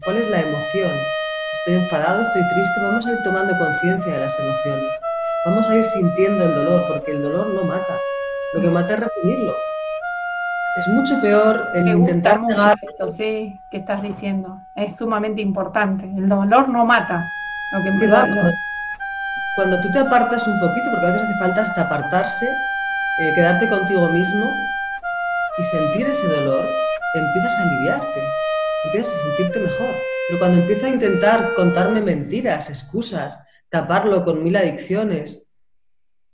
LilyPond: \new Staff \with { instrumentName = "clarinet" } { \time 4/4 \tempo 4 = 60 dis''2 f''4 fis''4 | dis''4 e''4 dis''4 cis''4~ | cis''4 dis''4 f''2 | fis''1~ |
fis''4 gis''2 g''4 | f''2 g''2~ | g''4 f''8 dis''8 d''8 dis''8 f''4 | dis''4 d''8 c''4. ais'4 | }